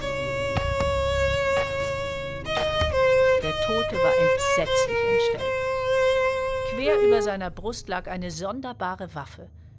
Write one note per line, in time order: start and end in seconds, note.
0.00 2.44 C#5
2.45 2.92 D#5
2.92 3.40 C5
3.42 3.90 D#5
3.93 4.37 C5
4.37 4.62 C#5
4.65 4.87 C5
4.87 5.36 A#4
5.38 6.83 C5
6.83 7.32 G#4